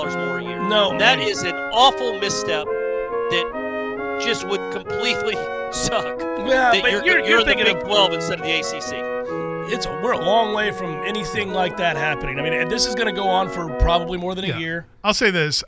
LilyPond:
<<
  \new Staff \with { instrumentName = "trumpet" } { \time 4/4 \tempo 4 = 136 f''4 c''4 dis''4 f''4 | dis''2 c''4 cis''4 | dis''4 f''4 fis''4 f''4 | fis''4 dis''4 gis''2 |
fis''4. e''16 fis''16 e''4 fis''8 e''8 | dis''4 cis''2 dis''4 | cis''2 b'4 cis''4 | dis''4 fis''4. e''8 dis''4 | }
  \new Staff \with { instrumentName = "horn" } { \time 4/4 gis'1 | g'4 gis'4 c''4 ais'4 | gis'2 ais'4 b'4 | cis''4 b'2 cis''4~ |
cis''4 b'2 cis''4 | b'2 ais'4 b'4 | ais'2 gis'4 fis'4~ | fis'1 | }
  \new Staff \with { instrumentName = "trombone" } { \time 4/4 c'4 f'4 dis'4 cis'4 | dis'4 c'4 f'2 | dis'4 cis'2 gis'4 | fis'2 e'2~ |
e'4 dis'4 gis'4 fis'4~ | fis'4 gis'4 fis'2~ | fis'2 dis'8 e'8 dis'8 cis'8 | b2 cis'4 b4 | }
  \new Staff \with { instrumentName = "tuba" } { \time 4/4 f2 c'4 cis'4~ | cis'4 gis4 a4 ais4 | c'4 cis'4 fis4 gis4 | ais4 b4 e'8 dis'8 cis'8 b8 |
a4 b4 e4 ais4 | b4 e4 fis4 b4 | fis2 gis4 ais4 | b2 ais4 b4 | }
>>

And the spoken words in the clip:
more a year. No, That man. is an awful misstep that just would completely suck. Yeah, that but you're, you're, you're, you're in the thinking Big of 12 instead of the ACC. it's a, we're a long way from anything like that happening. I mean, this is going to go on for probably more than a year. I'll say this.